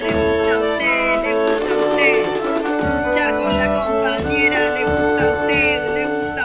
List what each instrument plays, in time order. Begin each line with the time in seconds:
0.00 bassoon A2, horn E4, violin A4, clarinet C#5
0.38 bassoon A3
0.60 clarinet D5
0.80 bassoon G#3, violin B4, clarinet E5
1.22 bassoon A3, violin A4, clarinet C#5
1.60 bassoon D3, horn F#4, clarinet D5
2.40 bassoon C#4, horn E4, clarinet E5
2.61 bassoon D4, horn D4, clarinet F#5
2.80 bassoon C#4
3.02 bassoon B3, violin B4
3.22 bassoon A3
3.42 bassoon G3, clarinet E5
3.83 bassoon A3, horn C#4, violin A4
4.21 bassoon D3, horn D4, clarinet F#5